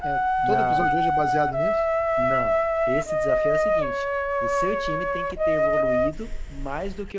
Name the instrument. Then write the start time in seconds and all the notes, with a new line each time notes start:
flute
0.00 F#5
1.52 E5
3.05 D#5
3.81 C#5
5.36 D#5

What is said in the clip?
É, todo Não. episódio de hoje é baseado nisso? Não. Esse desafio é o seguinte: o seu time tem que ter evoluído mais do que